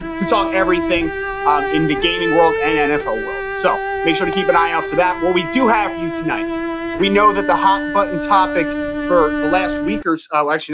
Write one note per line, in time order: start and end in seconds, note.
0.00 1.00 E4
1.00 2.00 G4
2.00 3.00 A4
3.00 4.99 G4
4.99 6.99 E4
7.01 10.01 D4